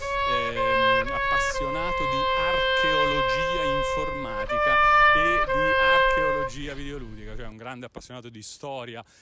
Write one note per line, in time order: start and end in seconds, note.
0.00 0.51 C#5
0.55 1.05 C5
1.05 1.53 C#5
1.53 4.46 C5
4.48 5.47 D5
5.47 6.49 C5